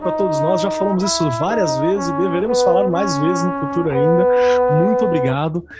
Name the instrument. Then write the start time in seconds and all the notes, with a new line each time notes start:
trombone
0.00 D#4
1.00 E4
1.49 D#4
1.95 C#4
2.44 B3
2.92 C#4
3.92 B3